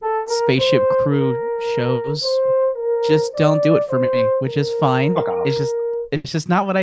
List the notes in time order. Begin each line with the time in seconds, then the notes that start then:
0.01 A4
0.27 A#4
0.57 C5
1.09 A#4
2.21 C5
2.75 A#4
3.33 D5
3.88 C5
4.44 A#4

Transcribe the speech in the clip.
spaceship crew shows just don't do it for me, which is fine. Fuck off. It's just, it's just not what I.